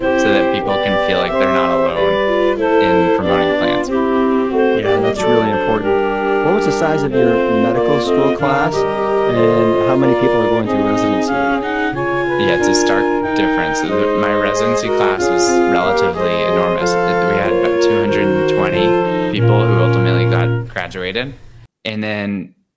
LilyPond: <<
  \new Staff \with { instrumentName = "clarinet" } { \time 4/4 \tempo 4 = 93 c''4 d''4 e''4 d''4 | c''4 d''4 g'4 c''8 d''16 dis''16 | d''8 c''8 ais'2 c''4 | d''8 dis''8 f''8 dis''2 d''8~ |
d''8 dis''4 f''8 fis''8 gis''4.~ | gis''8 g''4 dis''2 f''8~ | f''4 dis''4 f''4 cis''4 | c''2 ais'2 | }
  \new Staff \with { instrumentName = "saxophone" } { \time 4/4 g'2 c''4 b'4 | a'4 g'8 f'8 e'4 fis'8 g'8 | a'4 g'2 f'4~ | f'4 ais'4. c''4 ais'8~ |
ais'8 gis'2 cis''8 b'8 ais'8~ | ais'4. c''4. ais'8 gis'8~ | gis'8 ais'8 c''2~ c''8 ais'8~ | ais'4 a'4 f'2 | }
  \new Staff \with { instrumentName = "viola" } { \time 4/4 e'4 g'2~ g'8 f'8 | e'4 d'4 c'4. ais8 | a8 d'2~ d'8 c'4 | ais8 c'8 d'8 g'4 f'4.~ |
f'8 dis'4 cis'8 dis'8 f'4.~ | f'8 dis'2 gis'8 fis'8 f'8~ | f'8 g'8 gis'4 a'4 f'4 | fis'4 f'8 dis'8 cis'2 | }
  \new Staff \with { instrumentName = "tuba" } { \time 4/4 c'4 b4 c'4 g4 | a4 b4 c'4 a8 g8 | fis4 g2 a4 | ais8 a8 d8 g4 a4 ais8~ |
ais8 c'4 cis'4 cis4 d'8~ | d'8 dis'4 gis2 cis'8 | c'8 ais8 gis8 fis8 f4 ais4 | dis4 f4 ais,2 | }
>>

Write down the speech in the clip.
so that people can feel like they're not alone in promoting plants. Yeah, that's really important. What was the size of your medical school class and how many people are going through residency with you? Yeah, it's a stark difference. My residency class was relatively enormous. We had about 220 people who ultimately got graduated. And then